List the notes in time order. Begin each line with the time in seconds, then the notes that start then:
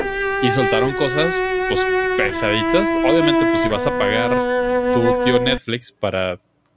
0.00 G4
0.88 F#4
2.30 E4
3.72 B3